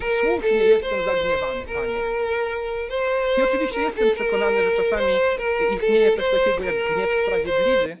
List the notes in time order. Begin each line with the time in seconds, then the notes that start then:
0.00 A#4
0.41 A4
0.82 C5
1.67 A#4
2.89 C5
3.71 A#4
3.96 A4
4.15 A#4
4.96 C5
5.37 A#4
5.80 A4
6.18 C5
6.62 A#4
7.46 C5